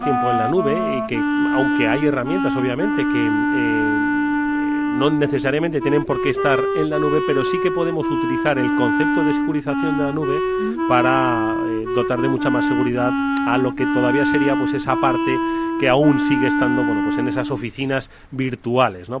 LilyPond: \new Staff \with { instrumentName = "clarinet" } { \time 4/4 \tempo 4 = 109 b4 a4 d'2 | cis'4 d'2.~ | d'2~ d'8 e'8 fis'8 g'8~ | g'8 fis'2 e'4 d'8~ |
d'4. cis'4 fis'4 e'8~ | e'4. fis'8 e'8 d'4 cis'8~ | cis'4 d'2 e'4~ | e'4 d'2. | }